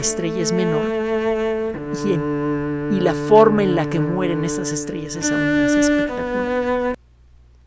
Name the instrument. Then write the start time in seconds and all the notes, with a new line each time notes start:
cello
0.00 A3
1.75 D3
5.21 D4
6.08 B3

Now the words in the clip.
estrella es menor y, y la forma en la que mueren estas estrellas es aún más espectacular.